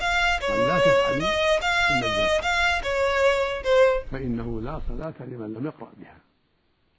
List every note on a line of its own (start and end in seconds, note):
0.00 0.40 F5
0.40 1.19 C#5
1.19 1.59 D#5
1.61 2.01 F5
2.01 2.41 D#5
2.42 2.82 F5
2.83 3.63 C#5
3.63 4.03 C5